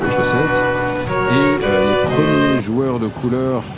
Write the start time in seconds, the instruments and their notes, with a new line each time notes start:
0.00 double bass B2, viola D4, oboe F#4, violin B4
1.06 double bass F#3, viola F#4, oboe A#4, violin C#5
1.59 double bass B3, oboe B4, violin D5
2.08 double bass A3, oboe C5, violin D#5